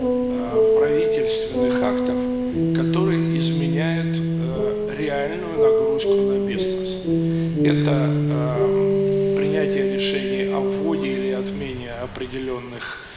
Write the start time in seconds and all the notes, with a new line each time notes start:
0.00 B3
0.50 A3
1.53 B3
2.52 E3
4.54 G#3
5.54 A3
6.02 G3
6.54 F#3
7.03 E3
7.53 D3
8.54 G3